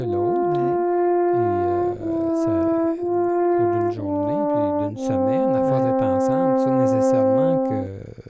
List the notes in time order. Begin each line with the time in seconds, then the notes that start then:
0.00 F4
2.00 E4
2.97 F4
3.97 D4
4.94 C4